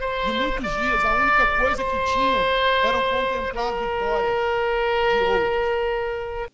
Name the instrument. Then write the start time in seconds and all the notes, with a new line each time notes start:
oboe
0.00 C5
0.63 D5
1.77 C5
3.55 A#4